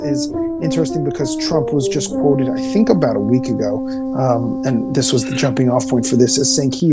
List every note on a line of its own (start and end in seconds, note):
0.00 0.29 D4
0.33 0.61 E4
0.61 0.89 C4
0.89 1.18 F4
1.20 1.49 D#4
1.50 1.78 A#3
1.78 2.08 G3
2.10 6.80 C4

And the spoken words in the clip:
is interesting because Trump was just quoted, I think, about a week ago, um, and this was the jumping off point for this, as saying he